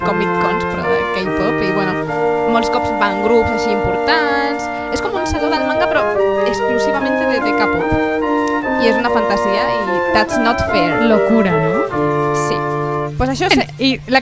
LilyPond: <<
  \new Staff \with { instrumentName = "trumpet" } { \time 4/4 \tempo 4 = 146 c''2 d''4 dis''4~ | dis''4 f''2.~ | f''1~ | f''8 g''2 gis''8 ais''4~ |
ais''4 gis''4 f''4 g''4 | ais''4 a''4 ais''2 | a''4 g''4 f''4 e''4~ | e''4 d''2. | }
  \new Staff \with { instrumentName = "horn" } { \time 4/4 a'2 ais'2~ | ais'1~ | ais'1~ | ais'4. dis''4. d''4 |
dis''4 c''4 ais'2~ | ais'4 c''4 d''2 | c''4 e''4. d''4. | cis''4 a'2. | }
  \new Staff \with { instrumentName = "trombone" } { \time 4/4 f'2. g'4~ | g'4 d'2.~ | d'1~ | d'8 dis'8 ais8 dis'4 f'8 g'8 gis'8 |
ais'4 dis'4 f'4 dis'4 | f'4 dis'4 f'2~ | f'4 e'4 f'8 a'8 ais'8 e'8 | a'8 g'8 f'2. | }
  \new Staff \with { instrumentName = "tuba" } { \time 4/4 f2 ais4 dis4~ | dis4 ais2.~ | ais1~ | ais8 dis'8 d'8 c'8 ais8 gis8 g4~ |
g4 c'4 d'4 dis'4 | d'4 c'4 ais2 | f'8 e'8 d'8 cis'8 d'4 g4 | a4 d2. | }
>>